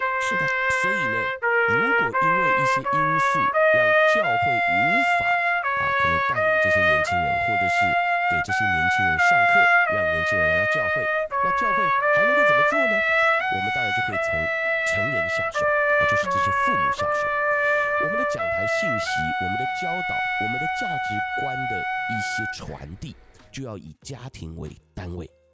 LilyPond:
\new Staff \with { instrumentName = "trumpet" } { \time 4/4 \tempo 4 = 85 c''2 ais'4 c''4 | cis''4 dis''4 f''2 | cis''4 dis''4 f''2 | fis''4 f''4 dis''2 |
cis''4 d''4 e''4 fis''4 | e''2 d''4 cis''4 | d''2 e''4 fis''4~ | fis''1 | }